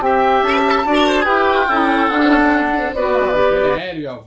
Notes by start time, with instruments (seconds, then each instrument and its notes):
0.00 bassoon C4, clarinet G4, oboe E5, flute G5
0.41 bassoon C#4, flute A5
0.85 bassoon D4, clarinet F#4, oboe D5
1.07 oboe C5
1.24 bassoon E4, clarinet G4, oboe B4, flute G5
1.68 bassoon C#4, clarinet E4, oboe A4
2.07 bassoon D4, clarinet D4, flute F#5
2.93 bassoon B3, clarinet F#4, oboe B4, flute D5
3.34 clarinet G4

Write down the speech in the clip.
¡Desafío! Feo. Qué nervios.